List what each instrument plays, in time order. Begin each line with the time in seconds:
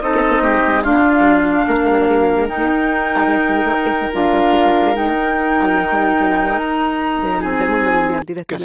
0.00 bassoon C4, clarinet D#4, oboe A4, flute D#5
0.42 oboe G4
0.82 bassoon D4, clarinet D4, oboe F4, flute F5
1.67 bassoon A#3, oboe A#4
2.47 bassoon D#4, clarinet D#4, flute G5
4.12 bassoon D4, clarinet F4, flute F5
4.93 clarinet D#4, bassoon D#4, flute G5
6.58 flute A#5
7.39 bassoon C4, oboe G#4, flute G#5